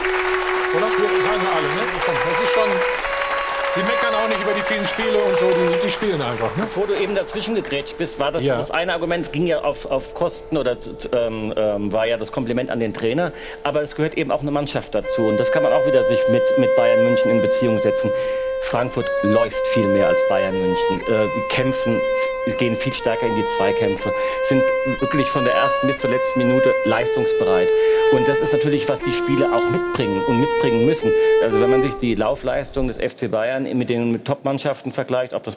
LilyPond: \new Staff \with { instrumentName = "violin" } { \time 4/4 \tempo 4 = 60 fis'2 b'4 cis''4~ | cis''4 b'4 a'2~ | a'1~ | a'2. c''4~ |
c''2. cis''8 c''8~ | c''8 ais'8 c''2 ais'4 | c''4 cis''4 c''4 a'4~ | a'4 f'4 ais'4 a'8 g'8 | }